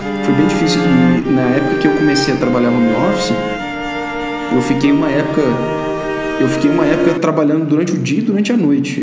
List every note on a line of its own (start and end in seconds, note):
0.00 0.61 G3
0.00 1.22 D4
0.00 1.23 G#4
0.00 1.20 F5
0.61 1.21 F3
1.21 2.41 D#3
1.21 3.59 D#4
1.21 2.40 G4
1.21 2.41 G5
2.40 3.59 G#3
2.40 3.58 C5
2.40 4.80 F5
3.58 4.79 A#3
3.58 4.79 D4
3.58 7.17 A#4
4.80 6.01 D#3
4.80 6.61 G4
4.80 7.17 D#5
6.02 6.60 D#4
6.60 7.17 C#4
6.60 7.17 F4